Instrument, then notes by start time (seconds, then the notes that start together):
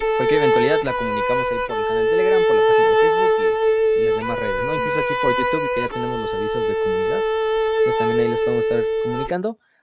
violin
0.00 A4
0.85 B4
1.69 A4
4.21 B4
5.90 A4